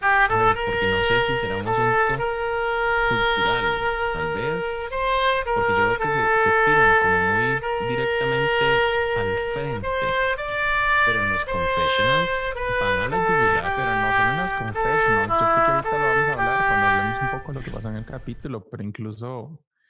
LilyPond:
\new Staff \with { instrumentName = "oboe" } { \time 4/4 \tempo 4 = 110 g'8 a'8 ais'2 a'4 | ais'1~ | ais'4 c''4 ais'4 a'4~ | a'2 ais'2~ |
ais'2 c''4 d''4~ | d''4 c''2 b'4 | a'4 g'2 a'4 | e'4 a'4 g'2 | }